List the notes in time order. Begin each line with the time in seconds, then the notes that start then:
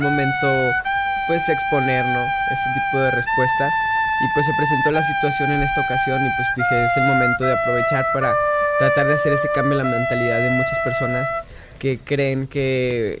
0.00 F#5
0.84 G5
3.26 A5
4.93 G5
6.58 F5
7.41 E5
8.20 D5
9.82 E5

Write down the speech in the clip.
momento pues exponer, ¿no? Este tipo de respuestas y pues se presentó la situación en esta ocasión y pues dije es el momento de aprovechar para tratar de hacer ese cambio en la mentalidad de muchas personas que creen que